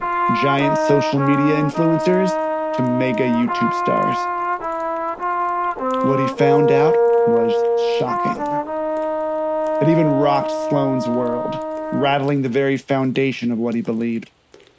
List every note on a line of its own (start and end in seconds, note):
0.01 0.58 F4
0.59 1.16 D#4
1.16 1.73 C#4
1.73 3.46 D#4
3.47 4.60 F4
4.60 5.18 E4
5.18 5.76 F4
5.78 6.35 C4
6.35 8.07 A#3
8.07 8.35 F4
8.37 8.65 D4
8.65 12.12 D#4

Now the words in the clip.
giant social media influencers to mega YouTube stars. What he found out was shocking. It even rocked Sloan's world, rattling the very foundation of what he believed.